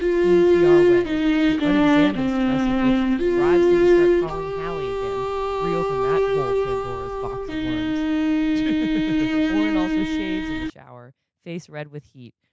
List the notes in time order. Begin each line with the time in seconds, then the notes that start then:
0.00 F4
1.05 D#4
1.59 D4
2.14 C4
3.19 F4
4.28 G4
7.48 D#4